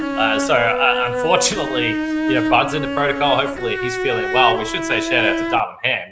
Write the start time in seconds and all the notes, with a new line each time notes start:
0.00 C#4
0.50 B3
1.53 D#4
2.54 C#4
3.56 F#4
4.54 E4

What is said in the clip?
Uh, so uh, unfortunately, you know, Bud's in the protocol. Hopefully, he's feeling well. We should say shout out to Darvin Ham.